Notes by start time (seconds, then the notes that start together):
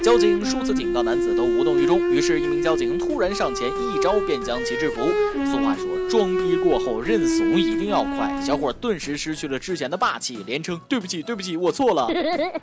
0.00 F4
0.40 C4
0.81 F4
3.28 G4
4.54 A#4
4.95 G#4
5.34 C#4
5.76 F#4
7.04 E4
7.86 C#4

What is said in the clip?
交警数次警告男子都无动于衷，于是，一名交警突然上前，一招便将其制服。俗话说，装逼过后认怂一定要快。小伙顿时失去了之前的霸气，连称对不起，对不起，我错了。